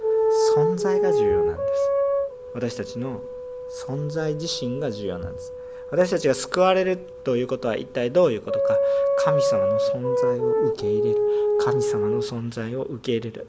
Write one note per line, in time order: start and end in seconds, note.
0.00 0.77 A4
0.77 1.53 G#4
1.55 2.29 C#5
2.29 8.44 B4
8.46 10.00 C#5
10.01 10.38 B4
10.38 10.77 A4
10.79 12.33 G#4